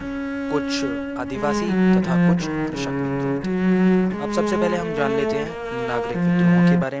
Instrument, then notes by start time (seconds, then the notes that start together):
cello
0.00 C#4
1.34 G#3
1.68 F#3
2.05 F3
2.40 D#3
2.73 C#3
3.42 F#3
4.12 G#3
4.79 A3
5.47 A#3
6.14 F3